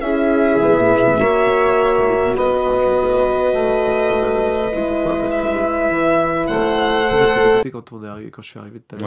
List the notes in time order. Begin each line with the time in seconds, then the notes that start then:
0.00 C#4 E4 G#4 E5
0.60 B3
1.19 A#3 F#4 C#5
2.35 B3 B4 D#5
3.53 A3
4.71 G#3 E4
5.30 E5
5.90 E3
6.47 A3 C5 F#5
7.07 A4